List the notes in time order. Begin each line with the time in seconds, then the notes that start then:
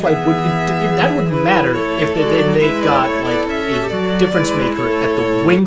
0.00 E3 B3 G#4 E5
1.27 E4 B4
1.73 A3 A4 C#5
2.15 G#3 F#4 D5
2.38 F#3
2.57 G#3 E4 B4 E5
2.81 D5
3.01 A3 A4 C#5
3.24 B3 D5
3.46 C#4 E5
3.70 F#4
3.81 G4
3.88 F#3 F#4 D5
4.31 G#3 E4 B4
4.75 A3 A4 C#5
5.20 A2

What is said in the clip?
why it would it, it, that wouldn't matter if they then they got like a difference maker at the wing